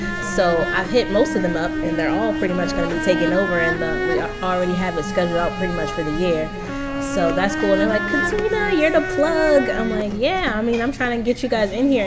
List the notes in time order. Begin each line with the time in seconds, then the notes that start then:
0.00 F4
0.86 D#4
2.49 C#4
2.93 D#4
3.33 F4
3.75 F#4
4.19 G#4
6.67 C#4
7.48 D#4
7.89 F4
8.32 F#4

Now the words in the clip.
So I've hit most of them up, and they're all pretty much going to be taking over. And the, we already have it scheduled out pretty much for the year. So that's cool. And they're like, Katina, you're the plug. I'm like, yeah, I mean, I'm trying to get you guys in here.